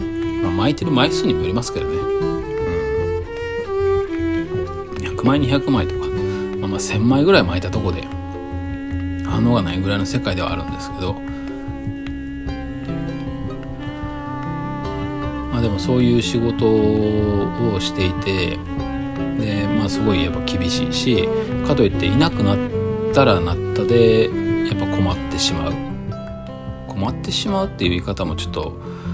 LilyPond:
\new Staff \with { instrumentName = "viola" } { \time 4/4 \tempo 4 = 74 e'4 fis'4 g'4 a'4 | ais'8 g'8 e'8 fis'16 g'16 fis'2~ | fis'4 cis'2.~ | cis'1~ |
cis'4 d'2. | cis'4 d'2 cis'4 | d'8 cis'8 b4 a8 b8 cis'8 b8 | a4 fis'4 e'8 d'8 cis'4 | }